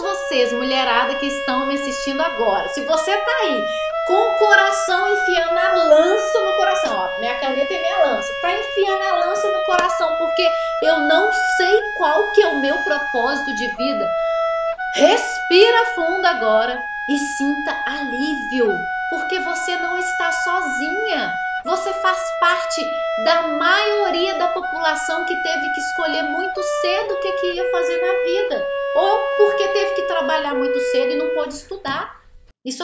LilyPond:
\new Staff \with { instrumentName = "clarinet" } { \time 4/4 \tempo 4 = 61 cis''2. dis''4 | e''4 fis''8 e''8 dis''4 cis''4~ | cis''4 dis''4 e''4 fis''4 | gis''2 e''4 fis''4~ |
fis''4 gis''2 fis''4~ | fis''2 e''2~ | e''4 fis''2 d''8 cis''8 | b'4 cis''2 b'4 | }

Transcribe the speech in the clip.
vocês, mulherada que estão me assistindo agora, se você tá aí com o coração enfiando a lança no coração, ó, minha caneta e minha lança, tá enfiando a lança no coração porque eu não sei qual que é o meu propósito de vida. Respira fundo agora e sinta alívio, porque você não está sozinha. Você faz parte da maioria da população que teve que escolher muito cedo o que, que ia fazer na vida. Ou porque teve que trabalhar muito cedo e não pôde estudar. Isso